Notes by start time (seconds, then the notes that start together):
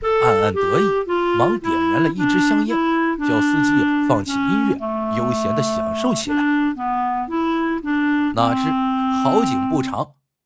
0.02 A4
0.53 G4
1.05 F4
1.61 E4
2.15 D4
2.66 E4
3.17 D4
4.25 C#4
4.78 A3
6.25 D4
6.75 B3
7.27 E4
7.82 D4
8.35 C4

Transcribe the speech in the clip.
暗暗得意，忙点燃了一支香烟，叫司机放起音乐，悠闲的享受起来。哪知好景不长，